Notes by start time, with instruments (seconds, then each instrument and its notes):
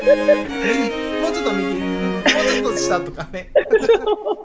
0.00 cello G#3, viola D#4, violin C5 G#5
0.45 cello A#3, viola C#4, violin A#4 F#5
0.67 violin F5
0.89 cello C4, viola D#4, violin D#5
1.10 violin G#4
1.31 cello C#4, viola C#4, violin F5
1.76 cello F#3, violin A#4 D#5
1.99 viola C4
2.11 viola A#3
2.21 cello G#3, viola C4, violin G#4
2.67 cello C#3, viola F4, violin C#5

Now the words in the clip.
右もうちょっと右もうちょっと下とかね